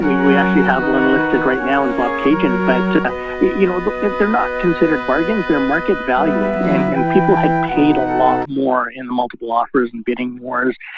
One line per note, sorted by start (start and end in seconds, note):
0.00 0.76 F#3
0.00 0.73 C#4
0.00 1.94 F#4
0.00 0.75 A#4
0.76 1.53 D#3
0.76 1.55 D#4
0.76 1.55 B4
1.54 2.29 A#3
1.54 2.31 C#4
1.54 3.03 C#5
1.96 2.30 G#4
2.29 3.05 F#3
2.29 6.16 F#4
2.29 3.07 A#4
3.03 6.15 B3
3.03 8.07 B4
3.03 6.11 D#5
6.15 6.54 G3
6.15 6.93 B3
6.15 6.94 E5
6.54 6.92 F#3
6.92 7.69 E3
6.92 7.70 E4
6.92 7.66 G5
7.66 8.45 B2
7.66 8.45 D#4
7.66 8.43 F#5
8.07 8.45 A4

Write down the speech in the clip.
We we actually have one listed right now in Bobcaygeon, but uh, you know they're not considered bargains. They're market value, mm. and and people had paid a lot more in the multiple offers and bidding wars